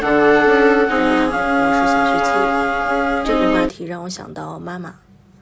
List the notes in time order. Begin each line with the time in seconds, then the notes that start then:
0.00 D3 D4 A4 F#5
0.44 C#4
0.88 C4 D#4 G#4
1.29 C#4 F5
2.18 C#3
2.84 C#4
3.24 C4 D#4 D#5